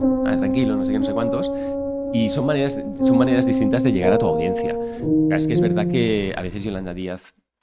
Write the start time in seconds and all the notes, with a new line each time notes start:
0.00 C4
0.99 C#4
2.99 C4
4.01 A#3
5.02 D#3
5.52 F3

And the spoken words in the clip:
ah, tranquilo, no sé qué, no sé cuántos. Y son maneras, son maneras distintas de llegar a tu audiencia. Es que es verdad que a veces Yolanda Díaz,